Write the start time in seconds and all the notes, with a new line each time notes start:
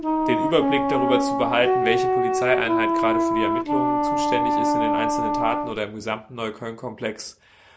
0.00 D#4
0.54 C#4
1.58 F#4
2.62 E4
3.63 D4